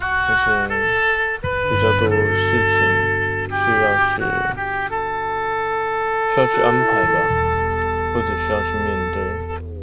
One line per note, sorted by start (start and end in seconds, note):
0.00 0.68 F#4
0.68 1.38 A4
1.43 2.09 B4
2.09 3.49 A4
3.50 4.19 G4
4.19 4.54 F#4
4.56 4.90 G4
4.90 9.61 A4